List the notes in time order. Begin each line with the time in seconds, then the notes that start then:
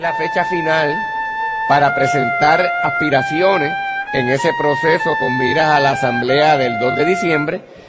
0.00 A5
1.86 F5
3.11 G5
4.05 G#5
4.37 A#5
4.99 A5
5.92 G5
6.27 F5